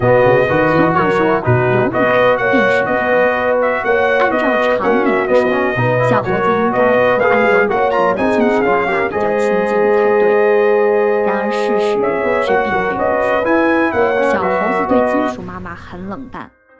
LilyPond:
<<
  \new Staff \with { instrumentName = "trumpet" } { \time 4/4 \tempo 4 = 125 dis''2 cis''4 b'4 | dis''4 fis''4 dis''4. e''8 | fis''4 dis''4 fis''8 e''8 dis''4~ | dis''4 cis''4 dis''4 f''4 |
fis''8 ais''8 gis''8 fis''8 f''4 dis''4~ | dis''1~ | dis''4 e''4 fis''4 dis''4 | gis''4 fis''4 e''4 dis''4 | }
  \new Staff \with { instrumentName = "horn" } { \time 4/4 fis'4 b'4 ais'4 fis'4 | b'4 cis''4 b'2 | cis''4 b'4 fis'2 | b'4 ais'4 b'2 |
cis''4 gis'4. ais'8 c''4~ | c''1~ | c''4 cis''4. ais'8 b'4~ | b'4 cis''4 b'8 ais'8 b'4 | }
  \new Staff \with { instrumentName = "trombone" } { \time 4/4 b4 fis'2 dis'4 | fis'1~ | fis'2 cis'4 b8 cis'8 | dis'8 e'8 fis'2 gis'4 |
fis'8 f'8 dis'4 f'8 g'8 gis'4~ | gis'1~ | gis'2 fis'2 | e'4. cis'8 fis'2 | }
  \new Staff \with { instrumentName = "tuba" } { \time 4/4 b,8 cis8 dis8 e8 fis4 b,4 | b4 ais4 b2 | ais4 b4 ais4 b4 | b,4 fis4 b4 ais8 gis8 |
ais4 c'4 cis'4 gis4~ | gis1~ | gis4 cis'8 b8 ais8 fis8 cis'4 | e'4 ais4 fis4 b4 | }
>>